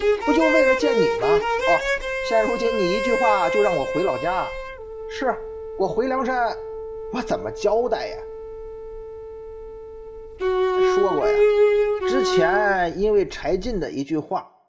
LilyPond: \new Staff \with { instrumentName = "violin" } { \time 4/4 \tempo 4 = 150 gis'8 ais'8 c''4 ais'4 gis'8 ais'8 | c''8 cis''8 c''2.~ | c''1 | a'1~ |
a'1~ | a'1~ | a'2 fis'2 | gis'2 fis'2 | }